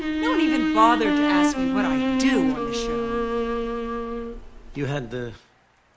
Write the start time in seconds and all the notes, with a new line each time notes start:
0.00 D#4
1.02 D4
1.52 C4
2.55 A#3